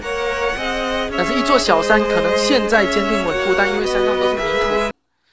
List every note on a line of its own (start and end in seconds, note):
0.00 0.55 A#3
0.00 0.55 A#4
0.00 0.56 C#5
0.00 1.10 F#5
0.56 1.08 C4
0.56 3.30 G#4
0.56 1.10 D#5
1.08 1.63 C#4
1.08 1.63 C#5
1.08 1.64 E5
1.63 2.75 G#3
1.63 2.70 C5
1.63 2.71 D#5
2.70 3.28 C#4
2.70 3.79 C#5
2.70 3.25 E5
3.27 3.82 A#3
3.27 4.37 F#4
3.27 3.81 F#5
3.82 4.36 B3
3.82 4.91 B4
3.82 4.37 D#5
4.37 4.65 A#3
4.37 4.91 G#4
4.37 4.91 E5
4.65 4.91 G#3